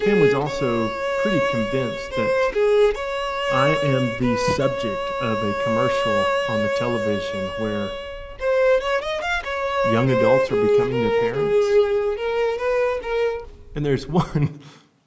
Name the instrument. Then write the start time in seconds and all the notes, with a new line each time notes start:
violin
0.00 G#4
0.45 C#5
2.10 C5
2.53 G#4
2.95 C#5
4.22 B4
4.59 C#5
8.39 C5
8.81 C#5
9.01 D#5
9.21 F5
9.44 C#5
10.07 C5
10.49 G#4
10.91 A#4
11.33 G#4
12.16 A#4
12.58 B4
13.02 A#4